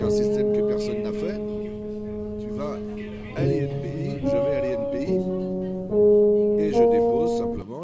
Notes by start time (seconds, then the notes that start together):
0.00 G#3
3.38 C#3
4.22 C#4
5.06 F#3
5.89 G#3
6.73 A#3